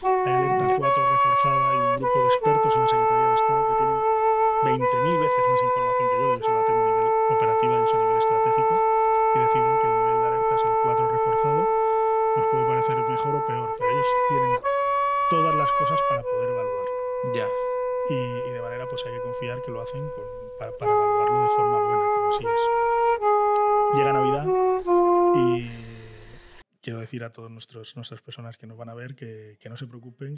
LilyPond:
\new Staff \with { instrumentName = "saxophone" } { \time 4/4 \tempo 4 = 75 fis'4 cis''4. b'8 a'4~ | a'2 b'2 | a'1~ | a'1~ |
a'4~ a'16 b'4 cis''4.~ cis''16~ | cis''16 b'2.~ b'8.~ | b'2 gis'2 | ais'4 gis'4. fis'8 f'4 | }